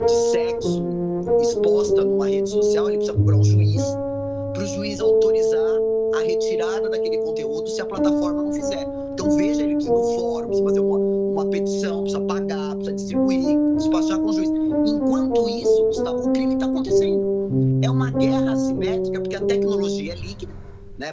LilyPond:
\new Staff \with { instrumentName = "tuba" } { \time 4/4 \tempo 4 = 96 ais4 f4 ais8 gis8 g4 | gis4 gis,4 cis'2 | a1~ | a8. d'4 cis'4 d'4 ais16~ |
ais8. g2.~ g16~ | g4 c'8 d'8 dis'4. d'8 | c'8 ais8 a8 b8 c'4 g4 | c4 c'4 fis4 g4 | }